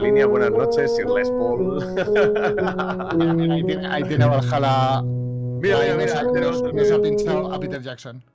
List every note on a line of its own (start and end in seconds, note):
0.00 0.51 G#3
0.51 1.03 A#3
1.04 1.56 B3
1.56 2.05 F#3
2.05 2.56 G#3
2.58 3.10 F#3
3.11 3.61 E3
3.61 4.12 F#3
4.16 5.67 B2
5.67 6.19 A#3
6.20 6.71 B3
6.74 7.25 G#3
7.26 7.76 F#3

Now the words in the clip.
línea. Buenas noches, Sir Les Paul. Mira, mira, ahí tiene, ahí tiene Valhalla. Mira, mira, nos, mira, ha- ahí tenemos nos- el nos ha pinchado a Peter Jackson.